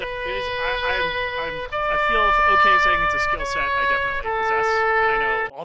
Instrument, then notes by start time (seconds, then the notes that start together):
oboe
0.00 B4
1.71 D5
3.38 C#5
4.24 A4